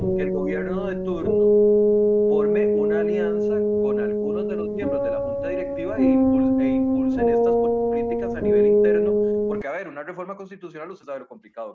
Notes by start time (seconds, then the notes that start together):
0.00 F#3
1.24 G#3
4.81 C#4
5.96 C4
7.17 A#3
8.41 G#3